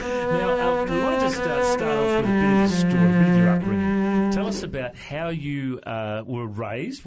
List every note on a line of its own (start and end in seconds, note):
0.00 0.87 B3
0.87 1.33 C4
1.34 1.79 B3
1.79 2.24 A3
2.24 2.69 G3
2.69 3.60 F3
3.62 4.53 G3